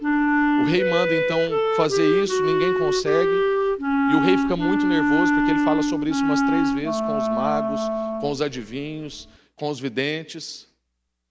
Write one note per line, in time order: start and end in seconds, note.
0.00 0.76 D4
0.77 1.49 B4
1.49 1.87 A4
1.88 2.26 G4
2.26 3.02 F#4
3.03 3.78 G4
3.78 4.54 C#4
4.57 6.06 D4
6.06 6.82 C#4
6.82 8.34 A3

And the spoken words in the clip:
O rei manda então fazer isso, ninguém consegue. E o rei fica muito nervoso, porque ele fala sobre isso umas três vezes com os magos, com os adivinhos, com os videntes.